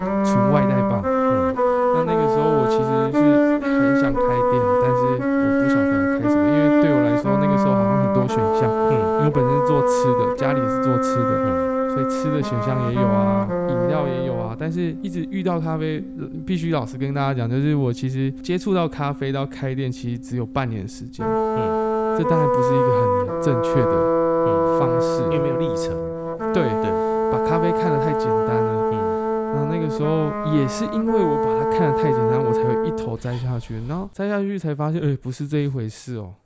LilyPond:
\new Staff \with { instrumentName = "bassoon" } { \time 4/4 \tempo 4 = 58 g4 c'8 b8 a4 d'8 cis'8 | b4 cis'4 d'4 g4 | a4 b4 c'2 | gis8 g8 f4 c'2~ |
c'1~ | c'8 a4 b4 e4.~ | e4. a2~ a8~ | a4 gis4 a2 | }